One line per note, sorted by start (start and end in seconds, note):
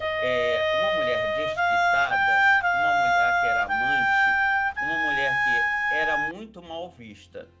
0.00 1.56 D#5
1.56 2.08 F5
2.09 2.62 G5
2.62 3.67 F5
3.67 4.72 G5
4.75 6.31 G#5